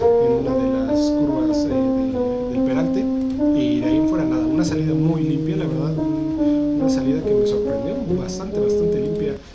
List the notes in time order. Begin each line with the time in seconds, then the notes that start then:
0.00 A#3
0.45 C4
0.87 D4
1.28 D#4
1.48 D4
1.70 C4
2.12 B3
2.54 C4
3.38 D4
3.81 D#4
4.67 D#3
5.97 D#4
6.37 D4
6.79 C4
7.23 G#3
7.64 C#4
8.08 F#3
8.51 G#3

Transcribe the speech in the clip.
en una de las curvas eh, del Peralte y de ahí en fuera nada. Una salida muy limpia, la verdad, una salida que me sorprendió, bastante, bastante limpia,